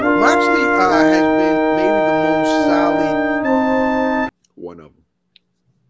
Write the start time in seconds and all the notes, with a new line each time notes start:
0.00 D4 F4 A#4 F5
0.87 D#4 G5
2.59 D4
3.42 C4 C5 A5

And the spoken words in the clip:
Moxley uh has been maybe the most solid One of them.